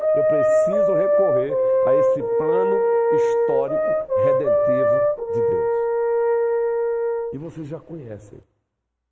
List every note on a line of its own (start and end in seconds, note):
0.00 0.72 D#5
0.72 1.46 D5
1.48 2.19 C5
2.19 3.67 A#4
3.67 4.04 D#5
4.08 4.43 C5
4.43 5.17 D5
5.18 7.40 A#4